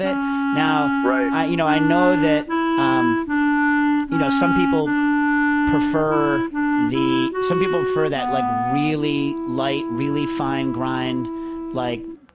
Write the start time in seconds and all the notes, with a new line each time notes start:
0.02 C#4
1.63 D4
2.47 E4
3.26 D4
4.07 C#4
4.82 D4
6.08 E4
6.51 D4
6.91 E4
7.31 F#4
8.12 B3
8.93 E4